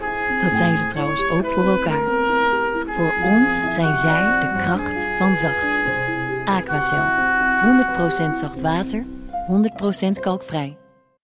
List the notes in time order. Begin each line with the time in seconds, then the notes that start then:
0.00 G#4
0.95 C#5
1.43 B4
1.89 A#4
2.87 G#4
3.81 F#4
4.77 G#4
6.67 F#4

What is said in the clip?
Dat zijn ze trouwens ook voor elkaar. Voor ons zijn zij de kracht van zacht. Aquacel. 100% zacht water, 100% kalkvrij.